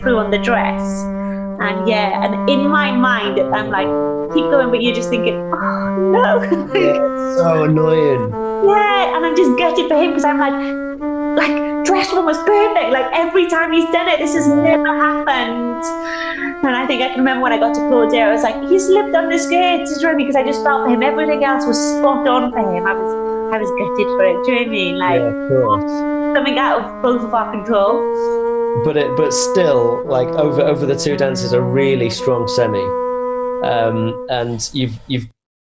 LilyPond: \new Staff \with { instrumentName = "bassoon" } { \time 4/4 \tempo 4 = 56 g4. fis8 g4 c8 d8 | e8 f8. g4 c'4 b8 a16~ | a16 b4 cis'4 d'4 e'8.~ | e'16 f'8 e'8 d'4 e'4 f'8.~ |
f'16 d'4 cis'4.~ cis'16 a4 | d'4 a4 b4 cis'4 | d'4 gis4 ais4 b4 | e4 fis4 b2 | }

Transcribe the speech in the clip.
through on the dress. And yeah, and in my mind, I'm like, keep going, but you're just thinking, oh no. Yeah, it's so annoying. Yeah, and I'm just gutted for him because I'm like, like dress one was perfect. Like every time he's done it, this has never happened. And I think I can remember when I got to Claudia, I was like, he slipped on the skirts, you know what I mean? Because I just felt for him. Everything else was spot on for him. I was, I was gutted for it. Do you know what I mean? Like yeah, of course. something out of both of our control. But it, but still, like over over the two dances, a really strong semi, um, and you've you've